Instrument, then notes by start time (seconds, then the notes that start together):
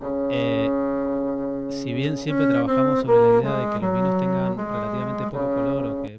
bassoon
0.00 C#3
2.27 C#4
2.65 C4
3.07 A#3
3.42 G#3
3.80 F#3
4.55 G#3
5.32 C#3